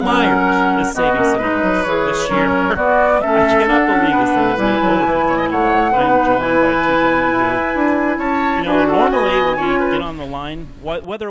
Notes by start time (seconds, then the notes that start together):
0.00 F#3 C#4 A#4 F#5
0.93 B3 F#4 D#5
1.13 A#3 C#4
1.37 G#3 D#4 B4
1.62 F#3
1.83 E3 G#4 C#5
2.27 F#3 C#4 A#4
2.74 B3 F#4 D5
3.20 A3 C#4 A4 E5
3.65 D4 F#5
3.88 C#4
4.11 B3 B4
4.34 A3
4.55 G3 E4 G#5
4.80 F#3
5.05 E3
5.27 C#5
5.36 D#5
5.49 A3 C#5 F#5
5.91 B3 D#4 B4
6.37 E3 E4 G#5
7.31 E4
7.74 D4
8.17 C#4 C#5 A5
8.64 D4 F#4 B4 G#5
8.87 A4 F#5
9.11 B3 D#5 G#5
9.56 C#4 F4 C#5
9.79 B4